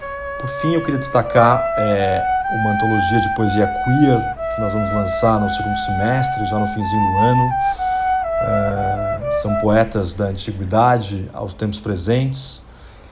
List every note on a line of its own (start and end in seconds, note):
0.00 1.21 C#5
1.23 1.47 D5
1.47 1.95 E5
1.96 2.43 F#5
2.43 3.37 G5
3.37 4.34 F#5
4.35 5.32 E5
5.33 6.78 F#5
6.79 7.50 A5
7.50 7.74 G5
7.76 8.23 F#5
8.23 8.71 E5
8.73 8.95 F#5
8.95 9.20 E5
9.20 9.44 D5
9.45 9.69 E5